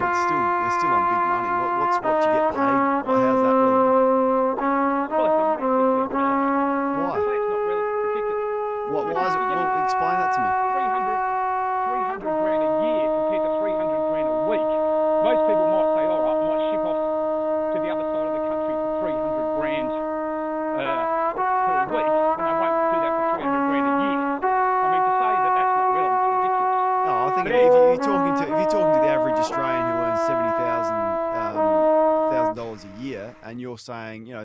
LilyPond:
\new Staff \with { instrumentName = "trombone" } { \time 4/4 \tempo 4 = 59 f'2 dis'8 cis'8 c'4~ | c'8 cis'8 dis'8 c'8 cis'4 gis'4~ | gis'4 fis'2. | dis'1~ |
dis'1~ | dis'8 e'8 fis'8 dis'8 e'4 cis'4 | fis'2. b8 cis'8 | dis'4 e'2 dis'4 | }